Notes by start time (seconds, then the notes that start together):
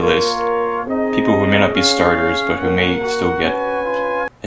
0.00 A#3 F4 A#4 C#5
0.84 C4 D#4 G#4 D#5
1.70 C#4 F5
2.58 A#3 A#4 F#5
3.03 F#4
3.43 C#4 B4 G#5
3.85 F4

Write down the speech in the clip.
list, people who may not be starters, but who may still get a